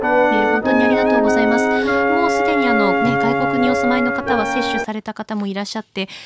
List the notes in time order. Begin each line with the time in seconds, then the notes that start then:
0.00 B3 D4 B4 F#5
0.31 A4
0.61 C4 D#4 G#4 G#5
0.92 F#5
1.06 G#5
1.25 F#5
1.82 C#4 F5
3.04 C#3
3.62 C#4
4.25 A#3 A#4 G5